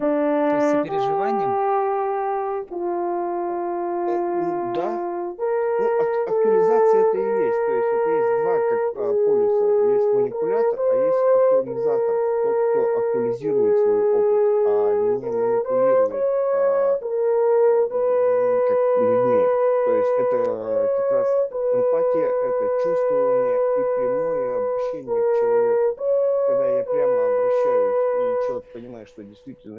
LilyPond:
\new Staff \with { instrumentName = "horn" } { \time 4/4 \tempo 4 = 67 d'4 g'2 f'4~ | f'2 ais'4 a'4 | ais'2 gis'4. ais'8 | c''4 ais'2 gis'4~ |
gis'4 ais'8 c''8 cis''4 ais'4 | b'2. cis''4 | b'1 | ais'4 cis''4 b'2 | }